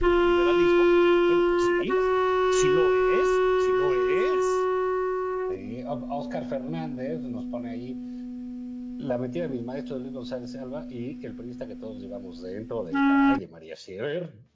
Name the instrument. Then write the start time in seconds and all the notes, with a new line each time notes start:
clarinet
0.01 F4
1.86 F#4
5.56 B3
12.91 C#4